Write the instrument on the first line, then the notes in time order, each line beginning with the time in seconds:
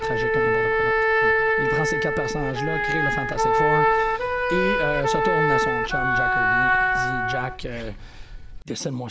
oboe
0.00 A4
2.54 G#4
3.35 A4
4.19 B4
5.03 A4
5.89 F#4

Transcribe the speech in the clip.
tragique que n'importe quoi d'autre. Il prend ces quatre personnages-là, crée le Fantastic Four, et euh, se tourne à son chum Jack Kirby et dit «Jack, euh, dessine-moi